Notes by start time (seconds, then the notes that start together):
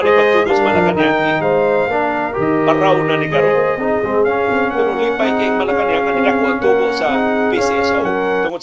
0.00 G#3 G#4 C5 D#5
0.45 G3 D4 A#4 F5
0.73 F3
0.94 D#3 D#4 G5
1.40 G#3 C5 F5
1.87 A#3 D4 A#4
2.33 D#3 G4
2.40 D#5
3.31 G#3 G#4 C5
3.54 A#3
3.76 C4 D#4 G#4
4.03 G#3 C4
4.24 C#4 F5
4.50 C4
4.70 A#3 A#4 F#5
5.18 C4 D#4 G#4
5.67 C#4 F5
6.13 C4
6.60 A#3 A#4 F#5
7.07 C4 D#4 G#4
7.55 C#4 F5
8.02 F#3 A#4 F#5